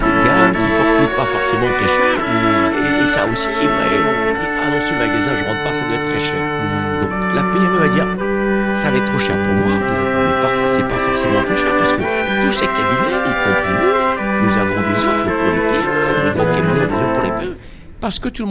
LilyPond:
<<
  \new Staff \with { instrumentName = "oboe" } { \time 4/4 \tempo 4 = 110 a'4 cis''2 d''4 | e''4 fis''4 e''2 | fis''1~ | fis''4 d''2 b'4~ |
b'2 e''2 | d''8 c''8 d''4 g''4 e''4 | f''4 e''4 d''4 e''4 | c''8 b'8 c''4 b'4 a'4 | }
  \new Staff \with { instrumentName = "trumpet" } { \time 4/4 e'4 a'4 cis''4 b'4 | a'1~ | a'1~ | a'2. g'4~ |
g'1~ | g'2 b'4 c''4 | d''4. c''8 b'2 | a'2 gis'4 e'4 | }
  \new Staff \with { instrumentName = "cello" } { \time 4/4 cis'4 e'4 fis'2 | e'4 d'4 cis'2 | d'1~ | d'1~ |
d'2 c'2 | e'4 d'4 g'2~ | g'2. e'4~ | e'4 f'8 d'8 b8 c'16 d'16 c'4 | }
  \new Staff \with { instrumentName = "cello" } { \time 4/4 a,4 a4 ais4 b4 | cis'4 d'4 a2 | d'2 d2~ | d4 fis2 g4~ |
g4 g,4 c2 | c'4 b4 a8 g8 c'4~ | c'8 b8 c'4 g4 gis4 | a4 d4 e4 a,4 | }
>>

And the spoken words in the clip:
des gammes qui ne coûtent pas forcément très cher. Et, et ça aussi, ouais, vous dites ah non ce magasin je rentre pas, ça doit être très cher. Donc la PME va dire ça va être trop cher pour moi. Mais parfois c'est pas forcément plus cher parce que tous ces cabinets, y compris nous, nous avons des offres pour les PME. Les gros cabinets ont des offres pour les PME. Parce que tout le